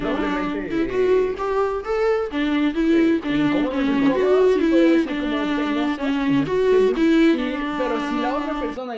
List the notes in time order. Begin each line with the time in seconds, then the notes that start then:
0.00 D4
0.70 E4
0.89 F#4
1.37 G4
1.84 A4
2.31 D4
2.74 E4
3.23 D4
3.71 C#4
4.13 F#4
4.59 E4
5.08 D4
5.98 C#4
6.46 F#4
6.96 E4
7.37 D4